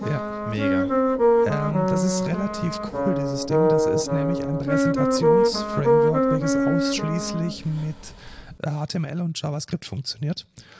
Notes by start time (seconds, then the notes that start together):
0.00 G#3
0.56 C#4
0.88 C4
1.18 A#3
1.47 G#3
1.72 F#3
2.31 G#3
2.91 C#3
3.48 D#3
4.04 C#3
4.66 C#4
4.94 C4
5.21 A#3
5.53 G#3
5.83 A#3
6.12 C4
6.39 C#4
6.96 G#3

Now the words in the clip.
Ja. Mega. Ähm, das ist relativ cool, dieses Ding. Das ist nämlich ein Präsentationsframework, welches ausschließlich mit HTML und JavaScript funktioniert.